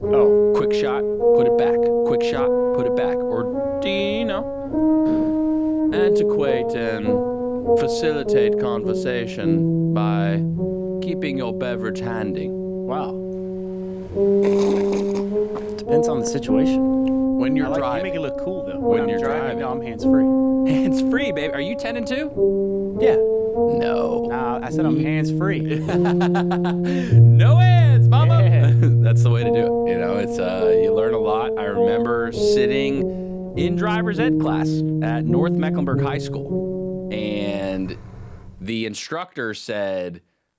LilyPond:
\new Staff \with { instrumentName = "tuba" } { \time 4/4 \tempo 4 = 51 gis4 ais4 b4 cis'4 | dis'4 gis8 ais8 b8 ais8 gis8 fis8 | e4 fis2. | g4 gis8 ais8 c'4 cis'4 |
ais4 c'4 cis'4 g8 a8 | ais4 dis4 f4 ais,4~ | ais,4 ais4 a4 ais8 gis8 | fis8 f8 dis4 f8 cis8 fis4 | }